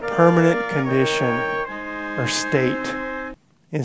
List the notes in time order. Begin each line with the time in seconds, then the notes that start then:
0.00 A#3 A#4 D5 F5
0.84 D#3 C#5 G5
1.64 G#3 D#4 C5 G#5
2.51 C4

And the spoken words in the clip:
permanent condition or state in